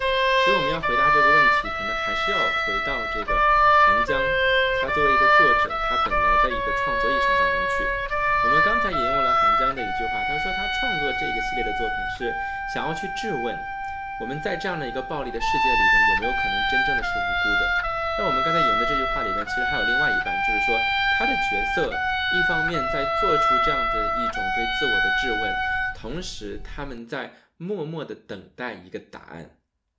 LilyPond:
\new Staff \with { instrumentName = "oboe" } { \time 4/4 \tempo 4 = 74 c''4 d''4 e''2 | d''4 c''4 d''4 e''8 d''8 | cis''2 d''4 e''4 | fis''2. g''4~ |
g''2. a''4 | g''4 f''4 e''2 | fis''4 g''2 fis''4 | e''2 fis''2 | }